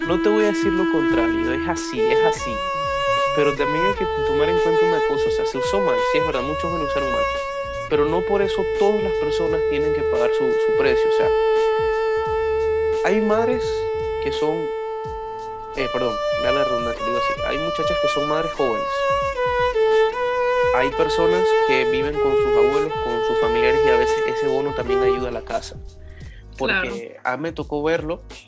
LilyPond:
\new Staff \with { instrumentName = "violin" } { \time 4/4 \tempo 4 = 76 e'2~ e'8 a'8 cis''4~ | cis''8 b'8 a'2 b'4 | cis''2 a'2~ | a'1~ |
a'1 | d''4. cis''8 d''4. cis''8~ | cis''8 b'8 a'8 b'4 a'4. | gis'4 a'2~ a'8 g'8 | }